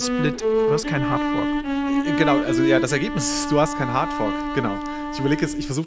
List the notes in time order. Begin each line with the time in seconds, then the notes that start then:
0.00 B3
0.40 A3
0.84 D4
1.63 C#4
2.04 D4
2.46 E4
2.88 D4